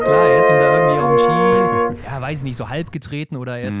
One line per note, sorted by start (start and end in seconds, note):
0.00 0.98 A3
0.00 1.94 F4
0.00 0.98 C5
0.00 0.95 D#5
0.98 1.93 A#3
0.98 1.93 A#4
0.98 1.93 C#5